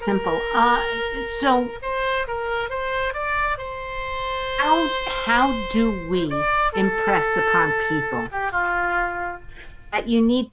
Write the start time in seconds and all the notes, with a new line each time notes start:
0.00 A#4
1.82 C5
2.27 A#4
2.69 C5
3.13 D5
3.57 C5
6.29 D5
6.72 A4
8.31 G4
8.51 F4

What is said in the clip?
simple. Uh, so, how how do we impress upon people that you need